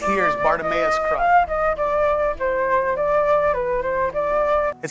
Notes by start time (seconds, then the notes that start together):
0.00 D5
0.60 D#5
1.17 F5
1.47 D#5
1.76 D5
2.39 C5
2.96 D5
3.53 B4
3.82 C5
4.13 D5